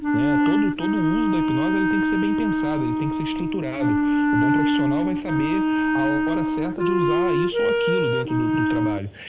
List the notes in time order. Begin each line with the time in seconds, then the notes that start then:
0.00 D4
0.76 D#4
3.75 D4
5.23 D#4
6.76 F4
7.52 A#4
8.25 D#4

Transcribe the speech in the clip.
Né? Todo, todo o uso da hipnose ele tem que ser bem pensado, ele tem que ser estruturado. O bom profissional vai saber a hora certa de usar isso ou aquilo dentro do, do trabalho.